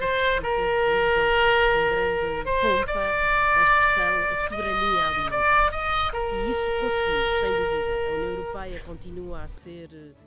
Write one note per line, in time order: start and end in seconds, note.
0.00 0.41 C5
0.43 2.45 A#4
2.45 2.86 C5
2.87 4.50 D5
4.50 5.30 D#5
5.30 5.71 D5
5.71 6.12 D#5
6.13 8.58 A#4